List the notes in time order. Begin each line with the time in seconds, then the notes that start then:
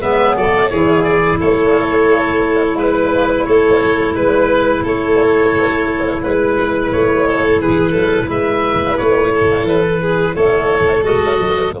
0.00 G#3 B3 B4 E5
0.35 F#3 A4 D5
0.69 E3 E4 G#4 C#5
1.03 D5
1.39 A3 A4 C#5
2.75 G#3 B4
3.45 A3 A4 C#5
4.14 G#3 B4
4.83 A3 A4 C#5
6.22 G#3 B4
6.92 A3 C#5
7.27 A4
7.61 E3 G#4 B4
7.91 F#3 A4
8.28 G#3 B4 E5
8.97 A3 C#5
9.34 A4
9.63 E3 B4
10.02 G#4
10.35 A3 A4 C#5
11.03 G#3 F#4 D#5
11.40 F#3